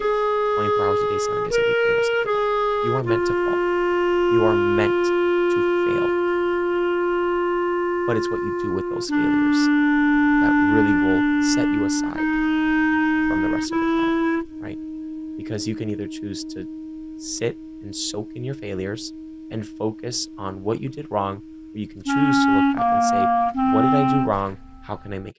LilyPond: \new Staff \with { instrumentName = "clarinet" } { \time 4/4 \tempo 4 = 79 gis'2 ais'4 gis'4 | f'1~ | f'1 | d'1 |
dis'2 e'4 dis'4~ | dis'1~ | dis'1~ | dis'4 cis'4 ais4 c'4 | }